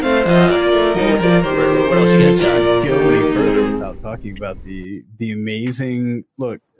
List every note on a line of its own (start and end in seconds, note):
0.00 0.25 A3
0.00 0.24 C4
0.00 0.49 C5
0.00 0.25 F5
0.25 0.49 F3
0.25 0.95 F4
0.25 0.50 D#5
0.49 0.72 A#3
0.49 1.92 A#4
0.49 0.94 D5
0.72 0.96 A3
0.94 1.19 G3
0.94 1.19 D#4
0.94 1.18 D#5
1.19 1.43 F3
1.19 1.43 F4
1.19 1.41 D5
1.41 1.90 D#3
1.41 1.91 G4
1.41 2.37 C5
1.90 2.38 F3
1.90 2.88 F4
1.90 2.39 A4
2.39 2.87 A#2
2.39 2.86 A#4
2.39 2.86 D5
2.86 3.33 D#3
2.86 3.35 A#3
2.86 3.85 D#4
2.86 3.34 G4
3.33 3.81 G#2
3.33 3.82 C4
3.33 3.83 G#4